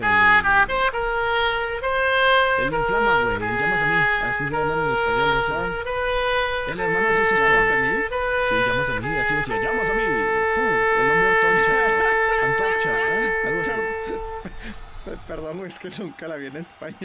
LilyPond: \new Staff \with { instrumentName = "oboe" } { \time 4/4 \tempo 4 = 133 gis'4 g'8 c''8 ais'2 | c''2 ais'4. gis'8~ | gis'2 ais'2~ | ais'4 b'2 a'4~ |
a'2 b'2 | gis'4 a'2.~ | a'1~ | a'1 | }